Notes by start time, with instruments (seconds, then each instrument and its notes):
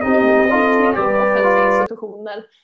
0.00 tuba C4, trombone D#4, horn G4, trumpet D#5
0.49 trombone F4, horn A4
0.93 tuba G3, trombone G4, horn B4, trumpet D5
1.42 trombone F4